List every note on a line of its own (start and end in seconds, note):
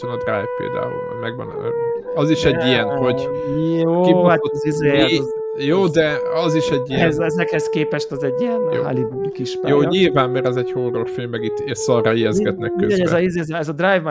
0.00 1.42 B4
1.44 1.53 A#4
1.53 1.62 G#4
1.62 2.02 A#4
2.04 4.05 B4
4.05 6.06 A4
6.06 6.87 B4
6.89 8.11 A4
8.13 8.91 B4
8.91 9.11 A4
9.12 9.32 G4
9.32 11.34 F#4
11.34 11.74 G#4
11.75 12.15 A4
12.16 12.37 G#4
12.38 12.56 F#4
12.56 12.97 F4